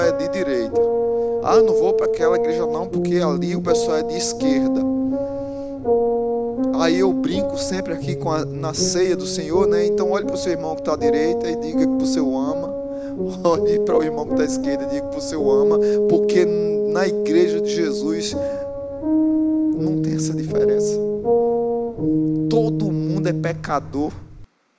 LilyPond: \new Staff \with { instrumentName = "tuba" } { \time 4/4 \tempo 4 = 82 cis'4 ais4 a4 ais4 | f4 ais4 c'4 cis'4 | ais4 c'4 cis'4 cis4 | fis4 gis4 cis'4 ais4 |
c'4 cis'4 fis8 gis8 ais8 c'8 | cis'4 gis2.~ | gis4 cis'4 dis'4 dis4 | gis4 ais4 dis2 | }